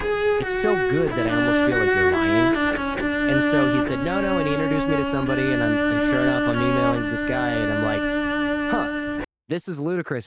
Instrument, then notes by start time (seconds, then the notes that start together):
cello
0.00 G#4
0.42 F#4
1.10 E4
1.29 D4
1.71 F#4
2.13 E4
2.54 D4
2.76 C#4
3.00 D4
3.87 C#4
5.26 D4
6.54 C#4
6.94 D4